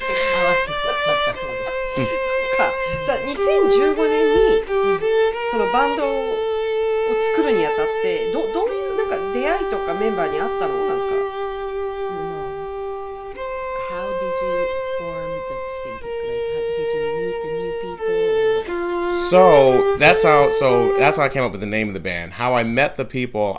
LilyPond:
\new Staff \with { instrumentName = "violin" } { \time 4/4 \tempo 4 = 90 c''4 d''4 c''2~ | c''4 g'4 a'4 g'8 a'8 | ais'4 a'2.~ | a'4 g'2.~ |
g'1 | c''1 | ais'2. a'4 | f'4 a'8 g'8 a'4 g'4 | }